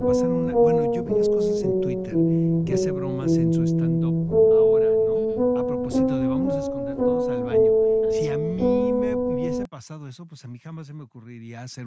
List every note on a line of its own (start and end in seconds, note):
0.00 0.52 B3
0.52 1.06 A#3
1.08 1.61 G#3
1.61 2.11 F#3
2.11 2.64 E3
2.69 3.22 F#3
3.22 4.29 E3
4.31 5.37 A3
5.37 5.90 B3
5.93 6.44 C4
6.44 6.97 C#4
6.97 7.50 B3
7.50 8.57 A3
8.59 9.65 B3